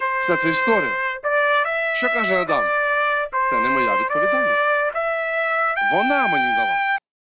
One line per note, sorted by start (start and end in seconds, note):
0.00 1.21 C5
1.23 1.64 D5
1.64 2.47 E5
2.47 3.29 D5
3.33 4.09 C5
4.09 4.91 D5
4.94 5.75 E5
5.75 6.98 G5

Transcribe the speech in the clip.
вся ця історія? Що каже Адам? Це не моя відповідальність. Вона мені дала.